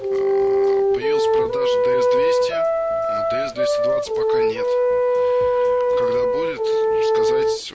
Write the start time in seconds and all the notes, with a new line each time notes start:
0.00 G4
1.01 A4
1.49 B4
2.50 E5
3.55 D5
4.07 A4
4.54 B4
6.56 A4